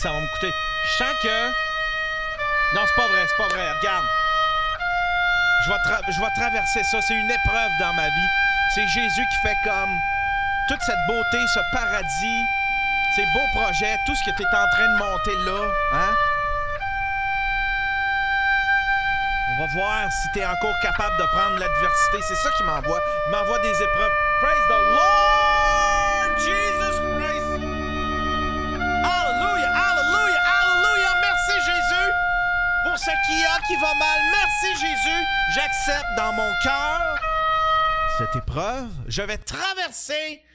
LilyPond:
\new Staff \with { instrumentName = "oboe" } { \time 4/4 \tempo 4 = 50 dis''2 d''4 dis''4 | f''4 g''2.~ | g''4 f''4 g''2 | f''8 dis''8 d''4 g''2~ |
g''4 f''8 dis''8 d''8 dis''8 d''4~ | d''2. dis''4 | f''2.~ f''8 g''8 | gis''4 g''4 f''4 dis''4 | }